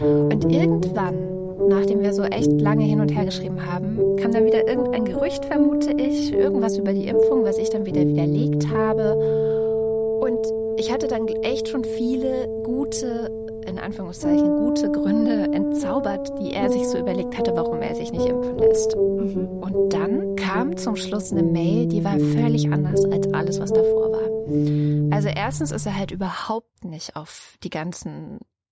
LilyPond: \new Staff \with { instrumentName = "tuba" } { \time 4/4 \tempo 4 = 76 d8 e8 fis4 g4 d4 | fis4 g8 a8 b8 cis'8 d'4 | g4 a4 d4 a4~ | a1~ |
a2 d'2 | cis'4 b4 ais4 b8 a8 | g8 fis8 g4 fis4 e4 | d4 g4 a4 d4 | }